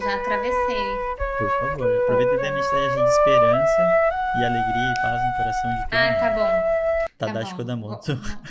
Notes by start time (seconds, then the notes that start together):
0.00 B4
1.18 C#5
1.80 B4
2.37 C#5
2.96 D5
3.52 E5
4.10 F#5
5.91 E5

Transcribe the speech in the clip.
Já atravessei. Por favor, aproveita e dê a mensagem de esperança e alegria e paz no coração de todo ah, mundo. Ah, tá bom. Tadashi tá Kodamoto.